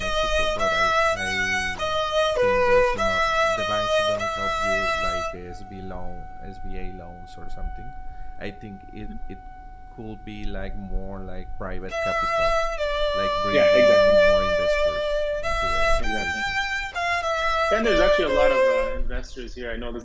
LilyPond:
\new Staff \with { instrumentName = "violin" } { \time 4/4 \tempo 4 = 101 dis''4 e''4 fis''4 dis''4 | b'4 e''4 dis''4 e''4~ | e''4 fis''2.~ | fis''1~ |
fis''1 | e''4. d''2~ d''8~ | d''2 e''4 g''4~ | g''8 f''8 e''4 d''8. c''4~ c''16 | }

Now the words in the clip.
Mexico, but I I think there's not the banks don't help you like the SB loan, SBA loans or something. I think it mm. it could be like more like private capital like bringing yeah, exactly. more investors into the exactly. equation. And there's actually a lot of uh, investors here. I know there's